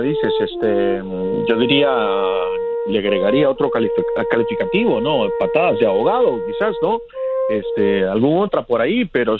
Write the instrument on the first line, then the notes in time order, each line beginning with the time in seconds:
horn
0.00 A4
0.50 F4
1.01 A#4
3.03 C5
3.56 A#4
7.13 C5
7.62 A#4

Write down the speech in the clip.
dices. Este, yo diría, le agregaría otro calific- calificativo, ¿no? Patadas de ahogado, quizás, ¿no? Este, alguna otra por ahí, pero